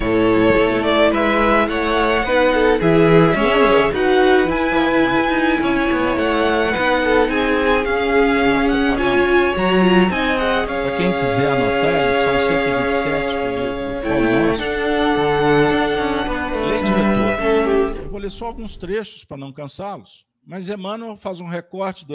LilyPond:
<<
  \new Staff \with { instrumentName = "violin" } { \time 4/4 \tempo 4 = 107 cis''4. d''8 e''4 fis''4~ | fis''4 e''2 fis''4 | gis''2. fis''4~ | fis''4 gis''4 f''4. fis''8 |
gis''4 ais''4 gis''8 fis''8 f''4~ | f''1~ | f''4 g''4 fis''2~ | fis''2 e''2 | }
  \new Staff \with { instrumentName = "violin" } { \time 4/4 a'2 b'4 cis''4 | b'8 a'8 gis'4 cis''4 b'4~ | b'2 cis''2 | b'8 a'8 gis'2. |
cis''2 dis''4 cis''4~ | cis''1~ | cis''2 a'2~ | a'4 b'2 a'8 g'8 | }
  \new Staff \with { instrumentName = "viola" } { \time 4/4 e'1 | dis'4 e'4 gis'4 fis'4 | e'1 | dis'2 cis'2 |
f'4 fis'8 f'8 dis'8 gis'4.~ | gis'1~ | gis'4 e'4 d'2~ | d'2. cis'4 | }
  \new Staff \with { instrumentName = "cello" } { \time 4/4 a,4 a4 gis4 a4 | b4 e4 cis'4 dis'4 | e'4. dis'8 cis'8 b8 a4 | b4 c'4 cis'2~ |
cis'4 fis4 c'4 cis'4~ | cis'1~ | cis'4 a4 d'4 d4 | d'8 cis'8 b8 a8 g4 a4 | }
>>